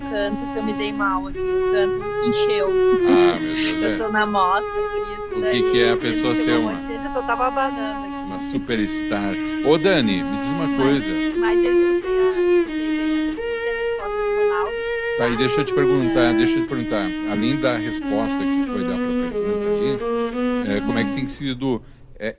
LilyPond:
\new Staff \with { instrumentName = "viola" } { \time 4/4 \tempo 4 = 90 cis'2 fis'4 gis'4 | fis'8 f'8 dis'4 gis'2 | fis'4 dis'4 cis'2~ | cis'4 dis'2 cis'4~ |
cis'8 dis'8 f'4 fis'8 f'8 dis'4 | ais'4 gis'4 ais'4 gis'8 fis'8 | e'4 dis'2 cis'4 | b4 gis4 ais8 b8 cis'4 | }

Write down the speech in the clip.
canto que eu me dei mal aqui. O canto encheu. Ah, meu Deus. eu estou é. na mostra, por isso. O que, que é a pessoa ser uma. Um eu só estava abanando aqui. Uma superstar. Ô, Dani, me diz uma coisa. Mas, eu escutei, a, escutei bem a pergunta e a resposta do Ronaldo. Tá, tá? e deixa eu te perguntar, uh... deixa eu te perguntar. Além da resposta que tu vai dar para a pergunta ali, é, como é que tem sido é,